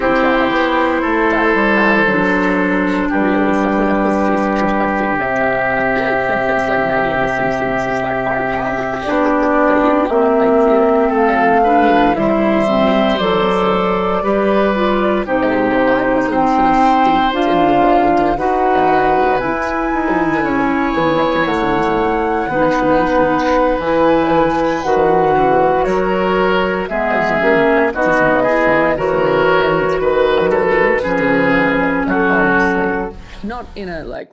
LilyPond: <<
  \new Staff \with { instrumentName = "flute" } { \time 4/4 \tempo 4 = 58 c''2. b'4~ | b'4 e''2.~ | e''8. d''4 e''4 f''4 e''16~ | e''8. d''2 c''4 g''16~ |
g''8. f''4 fis''4 gis''4~ gis''16~ | gis''8. fis''2~ fis''16 gis''4 | fis''4 cis''4 e''4 dis''4 | cis''4 b'2 a'4 | }
  \new Staff \with { instrumentName = "oboe" } { \time 4/4 g'4 a'2 g'4~ | g'1~ | g'2~ g'8. a'8 b'8 c''16~ | c''4.~ c''16 b'4 g'4 c''16~ |
c''4.~ c''16 b'2 cis''16~ | cis''4.~ cis''16 b'2~ b'16~ | b'4 ais'4 gis'4 fis'8 gis'8 | ais'4 b'8 a'8 gis'4 fis'4 | }
  \new Staff \with { instrumentName = "clarinet" } { \time 4/4 e'2 d'2~ | d'4 c'2.~ | c'8. d'4 c'4. d'8 e'16~ | e'16 c'8 a'4 g'8 f'8 dis'4~ dis'16~ |
dis'8. f'4 fis'4 e'4~ e'16~ | e'4.~ e'16 dis'4~ dis'16 e'4 | fis'2 b8 cis'8 dis'8 e'8 | fis'2 cis'2 | }
  \new Staff \with { instrumentName = "bassoon" } { \time 4/4 c'8 b8 a8 g8 fis4 g4~ | g4 c2.~ | c8. b4 ais4 a4 g16~ | g8. fis4 g4 c4 c'16~ |
c'8. d'4 dis'4 e'8 dis'8 cis'16~ | cis'16 b8 a4 b4~ b16 e4 | dis8 e8 fis4 gis8 ais8 b4 | e4 dis4 f4 fis4 | }
>>